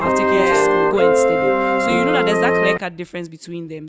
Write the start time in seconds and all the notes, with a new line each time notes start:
0.00 C4 D#4 G4 C5
0.49 A#3 D4
0.94 A3 C4 C5 F5
1.41 G3
1.88 F3 A4
2.31 D#5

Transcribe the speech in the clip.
I've taken you to school, go and study. So you know that there's that clear cut difference between them.